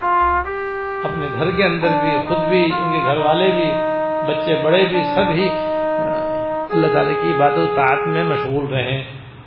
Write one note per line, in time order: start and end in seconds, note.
0.01 0.44 F4
0.44 1.78 G4
1.83 2.25 D4
2.25 2.70 D#4
2.70 3.14 F4
3.15 4.92 D#4
4.92 5.36 D4
5.38 6.69 D#4
6.69 8.48 G#4